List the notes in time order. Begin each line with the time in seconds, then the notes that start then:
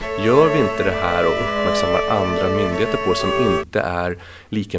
0.00 A3 A4 C#5 E5
0.90 B4 D5
1.39 G#3
1.81 A3 A4
2.72 C#5
3.19 G4